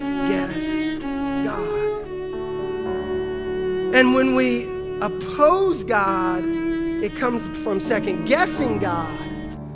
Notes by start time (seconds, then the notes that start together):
0.00 C#4
0.49 D#4
1.01 C#4
1.53 G#4
2.05 F#4
6.05 E4
7.07 D#4